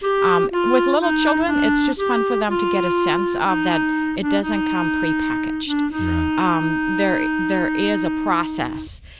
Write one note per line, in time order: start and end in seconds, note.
0.01 0.50 G4
0.51 0.99 F4
0.99 1.45 D#4
1.45 1.94 D4
1.96 2.45 G4
2.48 3.44 F4
3.44 4.18 D#4
4.19 4.41 D4
4.41 5.64 D#4
5.65 5.90 D4
5.90 8.85 D#4